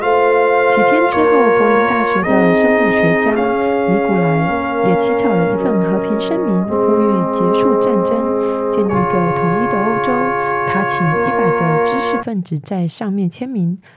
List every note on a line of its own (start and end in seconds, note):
0.00 1.13 A3
0.00 2.22 F4
0.00 1.13 C5
0.00 1.12 F5
1.12 2.25 A#3
1.12 2.22 A#4
1.12 2.22 C#5
2.22 3.36 C4
2.22 3.34 D#4
2.22 4.44 G#4
2.22 3.34 D#5
3.36 6.67 C#4
3.36 4.48 C#4
3.36 5.56 F5
4.45 5.57 A#3
4.45 6.67 A#4
5.56 6.69 F#3
5.56 8.89 D#5
6.67 8.91 G#3
6.67 8.89 C4
6.67 11.10 G#4
8.89 11.14 C#3
8.89 12.23 F4
8.89 12.22 C#5
11.10 12.23 A#3
11.10 12.21 A#4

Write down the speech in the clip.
几天之后，柏林大学的生物学家尼古莱也起草了一份和平声明，呼吁结束战争，建立一个统一的欧洲。他请一百个知识分子在上面签名。